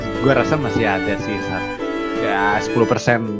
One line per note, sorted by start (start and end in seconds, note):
0.00 0.60 C#4
0.00 0.59 E4
0.00 1.18 A4
0.00 0.59 E5
0.59 1.77 D4
0.59 1.18 D4
0.59 1.19 F#5
1.18 1.77 B3
1.18 1.78 B4
1.18 1.78 G5
1.78 2.36 C#4
1.78 2.37 E4
1.78 2.94 A4
1.78 2.36 E5
2.36 2.94 D4
2.36 2.65 D4
2.36 2.66 F#5
2.65 2.94 E4
2.65 2.81 G#5
2.81 2.94 B5